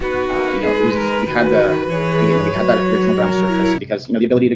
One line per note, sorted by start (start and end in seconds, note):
0.00 0.30 B3
0.00 1.26 D#4
0.00 0.61 F#4
0.00 1.89 B4
0.32 0.64 A#3
0.61 1.25 G#3
0.61 0.92 G#4
0.95 1.26 A#4
1.25 1.86 D#3
1.25 1.90 F#4
1.25 3.16 B4
1.86 2.49 E3
1.86 2.54 G#4
1.86 3.78 C#5
2.55 3.78 F#3
2.55 3.49 F#4
3.16 3.78 A#4
3.49 3.78 E4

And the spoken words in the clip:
uh, you know, it was we had the we you know we had that original ground surface because you know the ability to